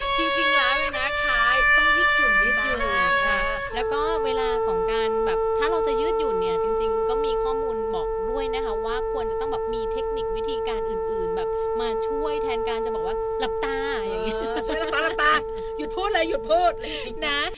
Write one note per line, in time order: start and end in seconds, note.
0.00 0.91 C#5
0.92 2.77 D5
2.78 3.70 C#5
3.70 17.54 A4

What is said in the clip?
จริง ๆ แล้วเว้นะคะต้องยืดหยุ่นกันบ้างค่ะแล้วก็เวลาของการแบบถ้าเราจะยืดหยุ่นเนี่ย จริง ๆ ก็มีข้อมูลบอกด้วยนะคะ ว่าควรจะต้องแบบมีเทคนิควิธีการอื่น ๆ แบบมาช่วยแทนการจะบอกว่าหลับตาอย่างเงี้ยช่วยหลับตาหลับตาหยุดพูดเลยหยุดพูดเลยนะ